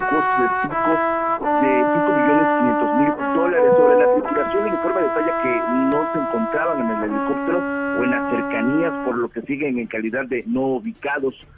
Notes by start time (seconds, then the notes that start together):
0.00 F#4
0.70 E4
1.43 D4
3.17 C#4
3.53 B3
4.24 E4
7.07 C#4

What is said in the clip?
costo de 5 de 5 millones 500 mil dólares. Sobre la tripulación, el informe detalla que no se encontraban en el helicóptero o en las cercanías, por lo que siguen en calidad de no ubicados.